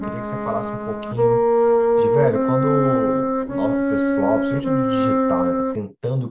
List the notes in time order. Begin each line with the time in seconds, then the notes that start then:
0.00 G#3
1.15 A#3
2.31 C4
3.47 C#4
4.62 C4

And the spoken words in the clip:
queria que você falasse um pouquinho de velho, quando o pessoal, principalmente do digital, né, tá tentando